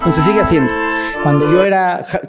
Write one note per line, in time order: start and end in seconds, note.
0.00 1.11 A3
0.00 0.55 C4
0.00 0.53 E4
0.00 0.55 A4
0.53 1.12 E4
0.53 1.36 A4
0.53 1.11 C5
1.12 1.65 D3
1.12 1.65 F4
1.12 1.65 D5
1.40 1.65 B4